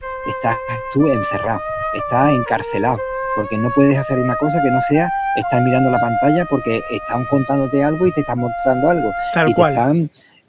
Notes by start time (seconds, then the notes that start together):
0.01 C5
0.98 D5
1.49 D#5
1.98 D5
2.45 A#4
2.96 C5
3.43 C#5
3.93 D#5
4.42 F5
4.93 G5
5.42 F5
6.38 D#5
8.36 F5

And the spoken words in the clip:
estás tú encerrado, estás encarcelado porque no puedes hacer una cosa que no sea estar mirando la pantalla porque están contándote algo y te están mostrando algo. Tal cual.